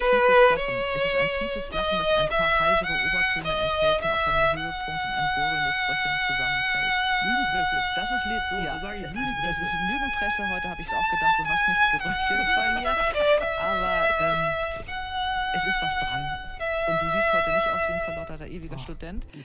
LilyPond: \new Staff \with { instrumentName = "violin" } { \time 4/4 \tempo 4 = 105 b'4 cis''2 dis''4 | e''4 fis''4 dis''4 e''4 | fis''1~ | fis''1 |
gis''2. a''4 | gis''4 fis''4. e''8 d''8 e''8~ | e''2 fis''2~ | fis''4 e''2. | }